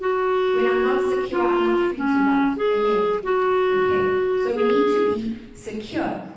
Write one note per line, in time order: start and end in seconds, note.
0.00 1.28 F#4
1.31 1.94 F4
1.95 2.56 C#4
2.56 3.20 G#4
3.23 4.51 F#4
4.53 5.17 G#4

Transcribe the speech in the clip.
When I'm not secure, I'm not free to love. Amen. Okay, so we need to be secure.